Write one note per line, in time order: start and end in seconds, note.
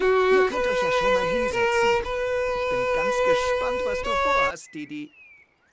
0.00 0.50 F#4
0.50 1.51 B4
1.51 2.02 A#4
2.04 4.03 B4
4.03 4.51 C#5